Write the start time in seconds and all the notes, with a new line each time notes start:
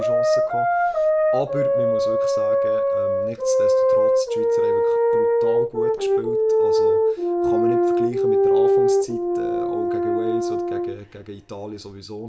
0.00 D#5
0.48 F5
0.94 D#5
1.45 C#5
3.38 C5
4.27 A#4
5.74 A4
5.98 G4
6.23 A4
7.16 F4
8.11 G4
9.08 F4